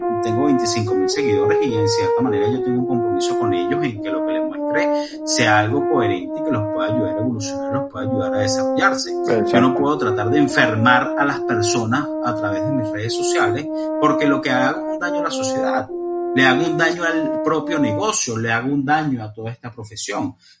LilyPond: \new Staff \with { instrumentName = "horn" } { \time 4/4 \tempo 4 = 106 f'4. fis'8 gis'4 ais'4 | gis'8 fis'8 f'2 dis'4 | d'4 dis'4 f'4 dis'4~ | dis'4 cis'4 c'2 |
f'4. fis'8 f'8 dis'8 cis'8 dis'8 | f'4 dis'2 f'4 | dis'4. d'8 dis'8 d'8 c'4 | f'2 dis'4 d'4 | }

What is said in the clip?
tengo 25 mil seguidores y en cierta manera yo tengo un compromiso con ellos en que lo que les muestre sea algo coherente y que los pueda ayudar a evolucionar, los pueda ayudar a desarrollarse. Yo no puedo tratar de enfermar a las personas a través de mis redes sociales porque lo que hago es un daño a la sociedad le hago un daño al propio negocio, le hago un daño a toda esta profesión.